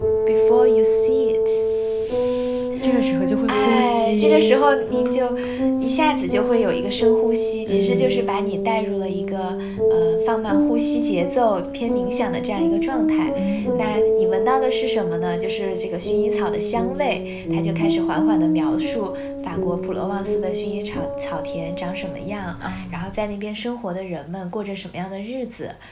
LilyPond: \new Staff \with { instrumentName = "tuba" } { \time 4/4 \tempo 4 = 86 a2. b4 | c'4 gis4 a4 b4 | c'4 b4 a4 g4~ | g2 a4 d'4 |
cis'4 b4 e'8 dis'8 cis'8 b8 | a2. gis4 | fis4 e8 e'8 dis'4 cis'4 | fis4 gis4 cis'2 | }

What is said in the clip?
before you see it。这个时候就会呼吸。这个时候您就。一下子就会有一个深呼吸，其实就是把你带入了一个呃放慢呼吸节奏、偏冥想的这样一个状态。那你闻到的是什么呢？就是这个薰衣草的香味，它就开始缓缓地描述法国普罗旺斯的薰衣草草田长什么样，然后在那边生活的人们过着什么样的日子，